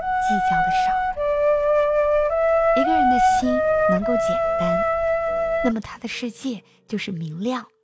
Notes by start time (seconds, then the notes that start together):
0.00 F#5
1.15 D5
2.29 E5
2.84 F#5
3.42 D#5
4.01 E5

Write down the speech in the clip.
计较的少。一个人的心能够简单，那么他的世界就是明亮、